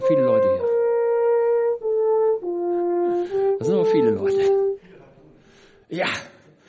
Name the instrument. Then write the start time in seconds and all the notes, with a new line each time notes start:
horn
0.00 C5
0.59 A#4
1.81 A4
2.42 F4
3.29 G4
3.61 A4
4.19 G4